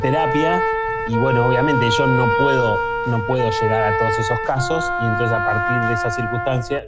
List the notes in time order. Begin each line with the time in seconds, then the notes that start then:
0.00 A4
1.11 A#4
3.37 A4
4.55 F4